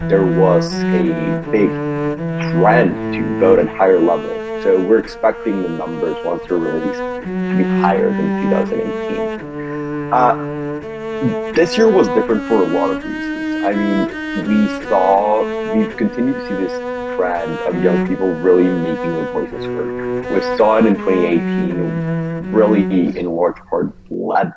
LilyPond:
\new Staff \with { instrumentName = "cello" } { \time 4/4 \tempo 4 = 83 e4 fis8 e8 d4 e4 | a,4 a2 ais4~ | ais4 b4 fis4 g4 | a4 d2 a4 |
b4 cis'4 dis'4 e'8 dis'8 | cis'8 b8 a4 b2 | ais8 fis8 b2 b,4 | b8 ais8 gis8 fis8 e4 fis4 | }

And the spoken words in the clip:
there was a big trend to vote at higher levels. So we're expecting the numbers once they're released to be higher than 2018. Uh, this year was different for a lot of reasons. I mean, we saw, we've continued to see this trend of young people really making their voices heard we saw it in 2018, really in large part led